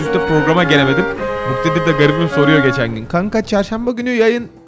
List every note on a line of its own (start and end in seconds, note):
0.00 0.29 A#3
0.00 0.28 C#4
0.00 0.60 A#4
0.00 0.57 F#5
0.29 0.58 C4
0.29 0.58 D#4
0.57 1.14 C#4
0.57 0.87 F4
0.57 0.87 G#4
0.57 1.14 F5
0.87 1.15 G4
0.87 1.16 A#4
1.16 2.29 G#3
1.16 2.88 G#4
1.16 2.29 C5
1.16 2.30 D#5
2.29 2.86 C#4
2.29 2.86 C#5
2.29 2.86 F5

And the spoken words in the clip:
üste programa gelemedim. Muktedir de garibim soruyor geçen gün. Kanka çarşamba günü yayın